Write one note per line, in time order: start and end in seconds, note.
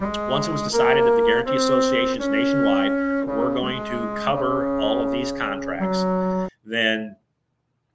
0.00 0.71 G#3
0.72 1.44 A#3
1.45 2.17 C4
2.18 3.26 C#4
3.26 3.61 C#3
3.61 4.32 G#3
4.32 5.77 C#3
5.79 6.49 F#3